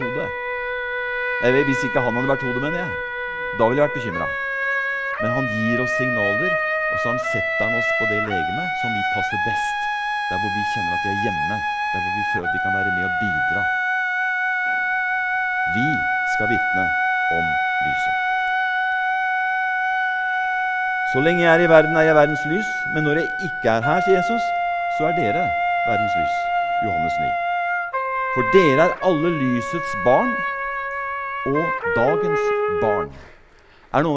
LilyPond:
\new Staff \with { instrumentName = "trumpet" } { \time 4/4 \tempo 4 = 58 b'1 | cis''4 dis''2 e''4 | fis''4 gis''2. | fis''1~ |
fis''1~ | fis''2. f''4~ | f''2. c''4 | cis''2~ cis''8 c''16 ais'16 gis'4 | }